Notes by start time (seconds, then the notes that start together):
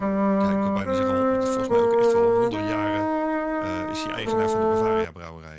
0.00 G3
0.84 C4
1.68 A#3
2.50 D#4
4.25 A3